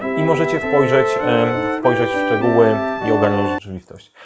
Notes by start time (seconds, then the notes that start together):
0.00 C4 E4 G4 E5
0.30 B3
0.61 C4 A4 C5
0.90 A3
1.20 D4 F#5
1.53 D#4
1.81 E4 G4 B4 G5
2.13 D4
2.38 C4 E5 A5
3.00 D4 F#4 D5
3.32 C5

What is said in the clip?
i możecie spojrzeć, spojrzeć w szczegóły i ogarnąć rzeczywistość.